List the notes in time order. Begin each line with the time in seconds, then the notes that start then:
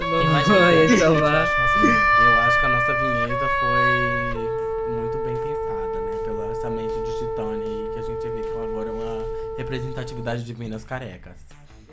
0.00 C#5
1.13 D5
3.28 C#5
4.34 A4